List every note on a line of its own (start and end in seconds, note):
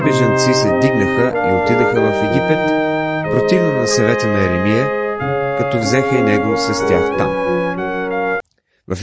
0.00 0.65 C3
0.00 1.31 D#4
0.00 1.33 G4
0.00 0.65 C5
0.66 1.30 C4
0.66 1.31 D#5
1.30 1.63 A#3
1.30 1.93 D4
1.30 3.23 A#4
1.30 1.95 F5
1.63 1.93 G#3
1.93 2.25 G3
1.93 3.87 D#4
1.93 3.24 G5
2.29 2.60 F3
2.60 3.24 D#3
3.23 5.17 G#3
3.23 5.17 C5
3.23 5.17 D#5
3.89 5.82 G#4
5.19 5.82 C#3
5.19 5.84 C#5
5.19 6.79 F5
5.82 8.40 C#4
5.82 6.13 C#4
5.82 6.46 G#4
6.13 6.45 C4
6.46 6.79 A#3
6.46 7.09 A#4
6.79 7.12 G#3
6.79 7.11 F#5
7.09 7.45 F#3
7.09 7.73 B4
7.09 7.76 G#5
7.45 7.75 F3
7.75 8.40 F#3
7.75 8.40 A#4
7.75 8.09 F#5
8.10 8.40 F5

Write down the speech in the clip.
бежанци се дигнаха и отидаха в Египет, противно на съвета на Еремия, като взеха и него с тях там. В